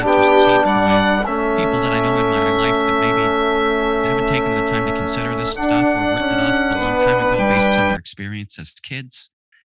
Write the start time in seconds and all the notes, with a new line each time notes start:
0.00 B3 D4 G4
0.07 G5
0.64 G3 D5 F#5
1.25 A3 C#4 A4 E5
5.54 D4 F#5
6.18 C#4
6.74 B3 B4
7.37 G3 G5